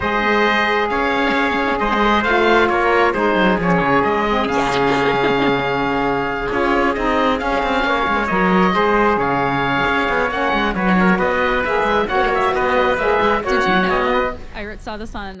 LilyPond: <<
  \new Staff \with { instrumentName = "oboe" } { \time 4/4 \tempo 4 = 134 dis''2 f''2 | dis''4 f''4 cis''4 c''4 | cis''4 dis''4 f''2~ | f''2~ f''8 cis''4 dis''8~ |
dis''8 f''2 dis''4.~ | dis''8 f''2~ f''8 fis''4 | cis''4 dis''4 e''4 fis''8 e''8 | dis''4 e''4 fis''4 dis''4 | }
  \new Staff \with { instrumentName = "trumpet" } { \time 4/4 c''2 cis''2 | c''2 ais'4 gis'4~ | gis'1~ | gis'1~ |
gis'4. cis''2 c''8~ | c''8 cis''2.~ cis''8 | b'8 ais'8 b'2 cis''4 | b'2 cis''4. b'8 | }
  \new Staff \with { instrumentName = "saxophone" } { \time 4/4 gis'1~ | gis'4 f'2 dis'4 | cis'4. c'8 cis'2~ | cis'2~ cis'8 f'4 dis'8~ |
dis'8 cis'2 ais'4 gis'8~ | gis'2. cis'4 | fis'2 gis'4 fis'4~ | fis'4 gis'4 fis'2 | }
  \new Staff \with { instrumentName = "cello" } { \time 4/4 gis2 cis'2 | gis4 a4 ais4 gis8 fis8 | f8 cis8 gis4 cis2~ | cis2~ cis8 cis'4 c'8~ |
c'8 cis'8 c'8 ais8 gis8 fis4 gis8~ | gis8 cis4. cis'8 b8 ais8 gis8 | fis4 b4 ais8 gis8 ais4 | b4 ais8 gis8 ais8 fis8 b4 | }
>>